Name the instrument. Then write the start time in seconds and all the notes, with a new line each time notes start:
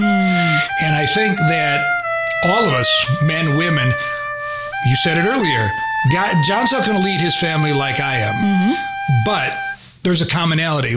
trumpet
0.00 F5
0.68 G5
1.35 F5
2.03 E5
2.69 D#5
3.05 D5
4.71 G5
5.40 A5
6.07 A#5
6.73 G5